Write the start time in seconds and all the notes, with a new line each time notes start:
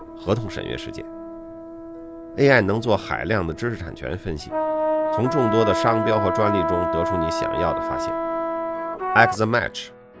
0.00 E4
4.50 D#4
5.23 E4
8.99 F#4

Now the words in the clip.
合同审阅时间。AI 能做海量的知识产权分析。从众多的商标和专利中得出你想要的发现。Xmatch